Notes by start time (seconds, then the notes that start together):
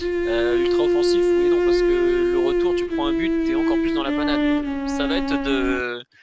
0.00 F4
2.90 E4
4.05 D4
4.63 C#4